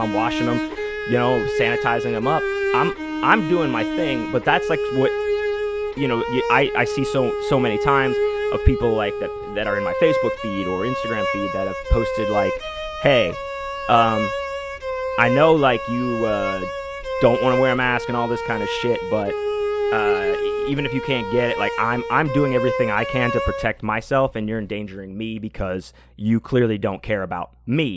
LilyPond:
\new Staff \with { instrumentName = "violin" } { \time 4/4 \tempo 4 = 81 dis'4 gis'2 g'4 | dis'2 gis'2 | ais'4 gis'2.~ | gis'4 c''4 cis''2 |
c''4 dis''4 cis''2 | c''4 cis''2 c''4 | ais'2 gis'2 | ais'2 c''4 cis''4 | }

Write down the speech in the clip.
I'm washing them, you know, sanitizing them up. I'm I'm doing my thing, but that's like what you know I, I see so so many times of people like that that are in my Facebook feed or Instagram feed that have posted like, "Hey, um I know like you uh don't want to wear a mask and all this kind of shit, but uh, even if you can't get it, like I'm, I'm doing everything I can to protect myself, and you're endangering me because you clearly don't care about me.